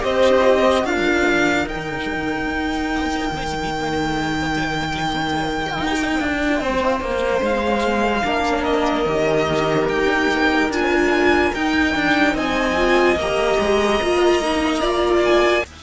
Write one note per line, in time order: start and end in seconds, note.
0.00 0.84 C4
0.00 0.82 G4
0.00 0.85 C5
0.00 0.85 D#5
0.84 1.66 D4
0.84 1.67 F4
0.84 6.60 A#4
0.84 1.67 F5
1.66 3.30 D#4
1.66 8.24 D#4
1.66 7.43 G5
3.31 5.77 D#3
5.80 6.19 D#4
6.19 6.60 D4
6.60 7.00 C4
6.60 8.24 C5
7.00 7.41 A#3
7.41 8.23 G#3
7.41 8.63 F5
8.24 9.05 A#3
8.24 9.06 D4
8.24 12.34 A#4
8.63 9.87 D#5
9.05 9.87 D#3
9.05 10.72 G4
9.89 10.69 D#4
9.89 10.71 G5
10.69 11.51 D4
10.69 11.54 F4
10.69 11.54 G#5
11.54 11.95 D#4
11.54 12.76 D#4
11.54 12.36 G5
11.95 12.34 D4
12.34 13.15 C4
12.34 14.80 D#5
12.34 13.18 G#5
12.76 13.17 F4
13.15 13.57 A#3
13.15 14.02 G4
13.15 15.24 A#5
13.59 14.00 G#3
14.02 15.64 A#3
14.02 14.42 F4
14.42 14.81 D#4
14.80 15.63 F4
14.80 15.62 D5
15.24 15.64 G#5